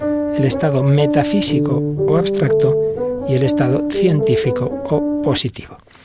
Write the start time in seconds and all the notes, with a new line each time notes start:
0.00 D4
0.51 C#4
0.97 D4
1.47 D3
1.97 G3
2.46 A3
2.96 B3
3.19 C#4
3.44 D4
3.92 G3
4.18 A3
4.44 B3
4.70 C#4
4.92 D4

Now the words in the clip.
el estado metafísico o abstracto y el estado científico o positivo.